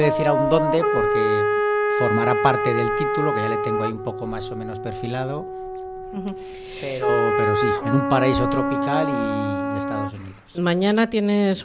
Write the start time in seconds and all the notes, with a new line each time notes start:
0.00 D#4
0.81 G#4
3.91 F#4
7.01 G#4
7.79 C#4